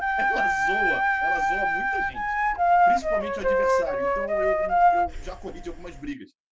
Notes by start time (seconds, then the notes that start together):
0.00 G5
2.14 G#5
2.57 F5
3.02 D#5
3.20 C#5
3.43 C5
3.85 C#5
4.27 D#5
4.68 F5